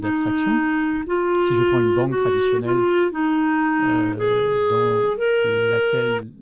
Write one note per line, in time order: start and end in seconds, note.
0.00 1.03 D#4
1.06 2.08 F4
2.08 2.60 F#4
2.64 3.11 F4
3.11 4.14 D#4
4.16 5.17 G#4
5.17 6.20 A#4